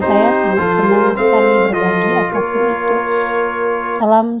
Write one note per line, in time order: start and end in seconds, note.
0.00 0.57 C4
0.00 0.57 D#4
0.00 0.59 G4
0.00 1.16 C5
0.57 0.86 F3
0.57 1.14 F4
0.57 0.85 A4
0.85 1.15 G3
0.85 1.14 A#4
1.14 1.71 A3
1.14 1.72 C4
1.14 1.71 C5
1.14 1.73 F5
1.71 2.28 F3
1.71 4.01 F4
1.71 2.31 A4
1.71 2.31 D#5
2.32 4.01 A#3
2.32 4.01 A#4
2.32 4.01 C#5